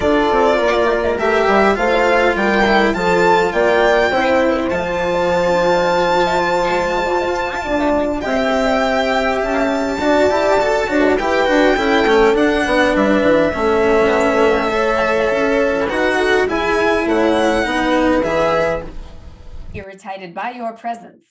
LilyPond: <<
  \new Staff \with { instrumentName = "violin" } { \time 4/4 \tempo 4 = 102 d''2 e''4 f''4 | g''4 a''4 g''2 | a''1~ | a''2 g''2 |
a''2. g''4~ | g''4 fis''4 e''2~ | e''2. fis''4 | gis''4 fis''2 e''4 | }
  \new Staff \with { instrumentName = "horn" } { \time 4/4 a'4 ais'2 c''4 | ais'4 a'4 d''4 c''4~ | c''1~ | c''4 d''4 e''2~ |
e''4 d''4. cis''8 b'4 | a'4. b'4. a'4~ | a'4 cis''2 b'8 a'8 | gis'4 cis''4 b'2 | }
  \new Staff \with { instrumentName = "cello" } { \time 4/4 f'2 g'4 f'4~ | f'8 e'8 f'2 e'4 | f'1~ | f'2 g'2~ |
g'4 fis'8 g'8 a'8 fis'8 g'8 fis'8 | e'8 cis'8 d'2 cis'4~ | cis'4 a'2 fis'4 | e'2 dis'4 gis'4 | }
  \new Staff \with { instrumentName = "bassoon" } { \time 4/4 d'8 c'8 ais4 a8 g8 a4 | g4 f4 ais4 c'4 | f1 | f'4 d'4 c'2 |
cis'4 d'8 e'8 fis'8 d'8 e'8 d'8 | cis'8 a8 d'8 b8 g8 e8 a4~ | a2 cis'4 dis'4 | e'4 a4 b4 e4 | }
>>